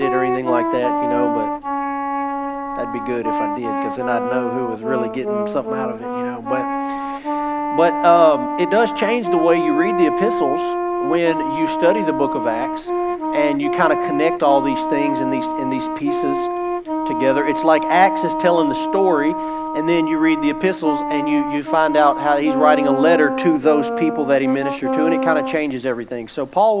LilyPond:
\new Staff \with { instrumentName = "saxophone" } { \time 4/4 \tempo 4 = 75 fis'8 e'8 d'4 cis'2 | d'8 cis'8 b4 a8 gis8 a8 b8 | cis'4 d'2~ d'8 f'8~ | f'2 dis'2 |
f'8 dis'8 f'4 dis'2 | f'4 dis'2.~ | dis'2 d'4 dis'4 | c'4. ais4 c'16 cis'16 c'4 | }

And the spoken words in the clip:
it or anything like that, you know. But that'd be good if I did, because then I'd know who was really getting something out of it, you know. But but um, it does change the way you read the epistles when you study the book of Acts and you kind of connect all these things in these in these pieces together. It's like Acts is telling the story, and then you read the epistles and you, you find out how he's writing a letter to those people that he ministered to, and it kind of changes everything. So Paul